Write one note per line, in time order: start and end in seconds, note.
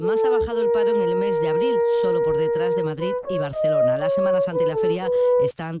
0.00 0.49 A4
0.49 2.98 A#4
2.98 3.23 B4
3.24 3.49 C#5
3.52 3.99 D#5
3.99 4.49 C#5
4.51 4.72 B4
4.72 4.97 A4
5.02 5.51 B4